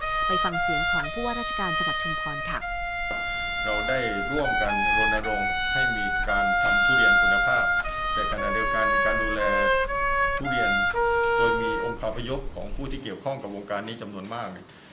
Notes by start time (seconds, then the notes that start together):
0.00 D#5
0.52 F5
1.03 D#5
2.60 F5
4.43 F#5
4.67 G#5
5.23 F#5
6.27 F5
7.83 D#5
8.36 C#5
9.38 C5
9.87 C#5
10.43 F5
10.94 A#4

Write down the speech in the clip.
ไปฟังเสียงของผู้ว่าราชการจังหวัดชุมพรค่ะเราได้ร่วมกันรณรงค์ให้มีการทำทุเรียนคุณภาพแต่ขณะเดียวกันการดูแลทุเรียนโดยมีองค์คาพยพของผู้ที่เกี่ยวข้องกับวงการนี้จำนวนมากเนี่ย